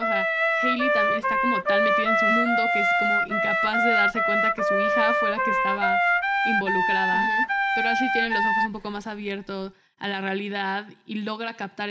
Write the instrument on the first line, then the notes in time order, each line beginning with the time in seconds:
trumpet
0.00 E5
0.78 D5
1.23 C5
1.65 D5
2.05 E5
2.45 F5
3.30 E5
3.72 F5
4.15 E5
4.58 D5
5.36 C5
5.80 F5
6.21 G5
6.65 A5
7.48 G5
8.29 A5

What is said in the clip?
O sea, Hailey también está como tal metida en su mundo que es como incapaz de darse cuenta que su hija fue la que estaba involucrada pero Ashley tiene los ojos un poco más abiertos a la realidad y logra captar